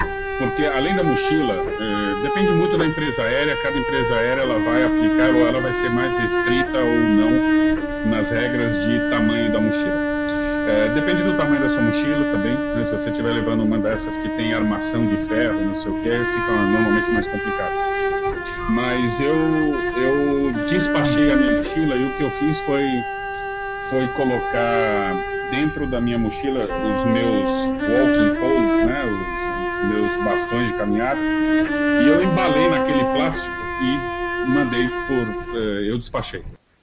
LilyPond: \new Staff \with { instrumentName = "cello" } { \time 4/4 \tempo 4 = 54 g'4. gis'4 ais'4. | dis'4 f'4 dis'4 d'4~ | d'1~ | d'8 dis'2 f'4 g'8~ |
g'8 f'2 d'4 g'8~ | g'1 | c'4 d'8 e'8 f'2 | dis'8 d'8 c'4 f'2 | }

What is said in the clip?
Porque além da mochila, eh, depende muito da empresa aérea, cada empresa aérea ela vai aplicar ou ela vai ser mais restrita ou não nas regras de tamanho da mochila. É, depende do tamanho da sua mochila também, né? Se você estiver levando uma dessas que tem armação de ferro e não sei o que, fica normalmente mais complicado. Mas eu, eu despachei a minha mochila e o que eu fiz foi, foi colocar dentro da minha mochila os meus walking poles, né? Os, os meus bastões de caminhada. E eu embalei naquele plástico e mandei por. Uh, eu despachei.